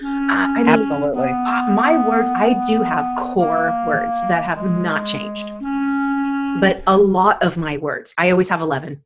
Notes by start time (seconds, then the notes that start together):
0.00 C#4
1.11 B3
3.38 A#3
4.52 G#3
5.60 C#4